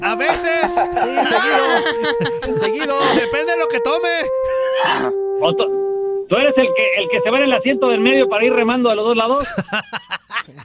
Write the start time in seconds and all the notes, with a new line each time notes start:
0.00 F4
1.42 A#4
2.44 A4
2.80 A#4
4.18 C5
4.88 G4
6.31 C5
6.98 B4
7.29 C5
7.67 G4
8.36 A4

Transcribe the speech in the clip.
A veces. Sí, seguido. seguido. Depende de lo que tome. ¿O tú, tú eres el que el que se va en el asiento del medio para ir remando de los dos lados?